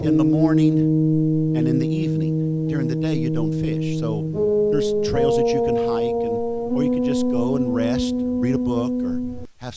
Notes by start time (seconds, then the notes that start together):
0.00 D#3
4.33 G#3
5.13 A#3
6.69 B3